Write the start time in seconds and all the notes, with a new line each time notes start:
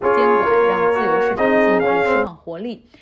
0.01 C#4 F4 G#4 C#5
0.43 A#3 A#4
0.94 F#4
1.36 C4 D#4 G#4 D#5
1.79 C#4 F5
2.04 C4